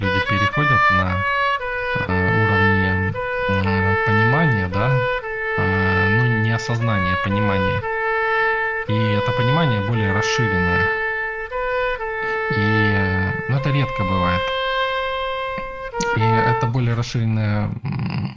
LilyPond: \new Staff \with { instrumentName = "oboe" } { \time 4/4 \tempo 4 = 115 b'8 cis''8 d''4 cis''4 b'4 | a'2 b'4 a'4~ | a'4 b'4 a'2~ | a'4 cis''4 b'4 a'4~ |
a'4 b'2 a'4~ | a'2 b'4 a'4~ | a'2 c''2~ | c''2~ c''8 ais'8 a'4 | }